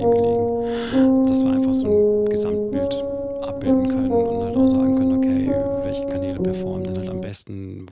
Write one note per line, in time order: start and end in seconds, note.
0.00 0.91 A#3
0.92 1.83 C4
1.83 2.71 G#3
2.71 3.62 C#4
3.65 4.10 C4
4.10 4.54 A#3
4.54 5.45 C4
5.46 6.37 C#4
6.38 7.29 F#3